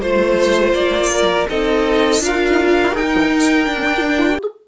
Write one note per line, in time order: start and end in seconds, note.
0.00 0.73 A3
0.00 1.48 F4
0.00 1.10 C5
0.00 0.73 C5
0.73 1.46 A#3
0.73 1.47 D5
1.11 1.48 A#4
1.49 2.19 C4
1.49 2.21 D#4
1.49 2.22 A4
1.49 2.22 D#5
2.19 2.92 D4
2.19 2.94 F4
2.19 4.39 A#4
2.19 2.95 F5
2.94 3.67 D#4
2.94 3.65 D#4
2.94 4.39 G5
3.65 4.38 D4
3.65 4.39 D4